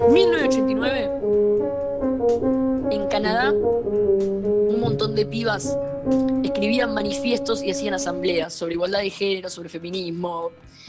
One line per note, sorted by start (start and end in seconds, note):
0.00 0.39 A#3
0.41 0.81 C4
0.81 1.20 C#4
1.20 1.59 G#3
1.59 2.00 C#4
2.00 2.19 C4
2.19 2.39 A#3
2.41 2.82 C4
2.83 3.23 C#4
3.23 3.40 F#3
3.40 3.60 G#3
3.62 3.82 A#3
3.84 4.04 G#3
4.04 4.42 G3
4.42 4.82 G#3
4.83 5.64 C#3
5.64 6.04 C#4
6.05 6.44 C4
6.44 8.43 C#4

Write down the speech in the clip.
1989, en Canadá, un montón de pibas escribían manifiestos y hacían asambleas sobre igualdad de género, sobre feminismo.